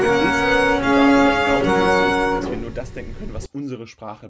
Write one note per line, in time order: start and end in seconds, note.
0.00 0.40 A#3
0.00 2.46 C#4
0.00 0.80 A#4
0.00 0.81 F#5
0.40 0.80 B3
0.81 1.61 C#4
0.81 1.62 G#4
0.81 1.62 F5
1.63 2.43 F#3
1.63 2.43 A#4
1.63 2.44 F#5